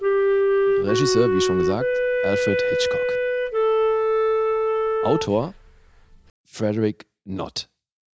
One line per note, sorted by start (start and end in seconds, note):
0.00 0.85 G4
0.85 1.73 F#4
1.77 3.52 B4
3.52 5.28 A4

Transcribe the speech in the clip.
Regisseur, wie schon gesagt, Alfred Hitchcock. Autor Frederick Knott,